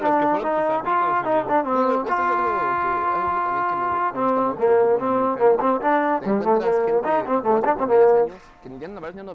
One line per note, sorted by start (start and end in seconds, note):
0.00 0.41 D4
0.43 0.84 D#4
0.85 1.24 F4
1.24 1.45 D#4
1.48 1.64 D4
1.64 2.05 C4
2.08 4.14 F4
4.14 4.55 C4
4.58 4.98 A#3
4.98 5.38 C4
5.38 5.58 A#3
5.60 5.80 C4
5.80 6.22 D4
6.25 6.43 G3
6.43 6.61 A3
6.61 7.03 A#3
7.04 7.25 D#4
7.26 7.43 C4
7.43 7.63 A3
7.64 7.75 D4
7.78 7.87 C4
7.87 8.28 A#3